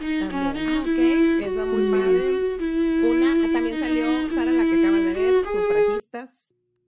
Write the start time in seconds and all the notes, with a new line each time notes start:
0.00 D#4
0.31 C#4
0.55 D#4
0.84 E4
1.44 F#4
2.59 E4
3.71 D#4
4.30 E4
5.15 F#4
5.44 G#4